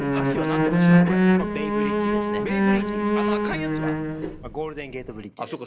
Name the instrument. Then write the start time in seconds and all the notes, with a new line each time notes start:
cello
0.00 C#3
0.35 D#3
0.70 F3
1.08 F#3
1.40 G#3
2.48 G3
2.80 G#3
3.52 D#3